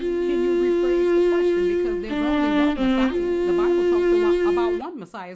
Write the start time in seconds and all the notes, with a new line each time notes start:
0.00 F4
2.09 D4
2.76 C4
3.10 F4